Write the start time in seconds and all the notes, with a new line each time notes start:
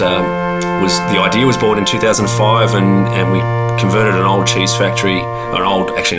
0.00 F3 F4 A4 C5
2.18 A#2 A#4 D5
5.45 A#3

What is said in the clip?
uh, was the idea was born in 2005, and and we converted an old cheese factory, or an old actually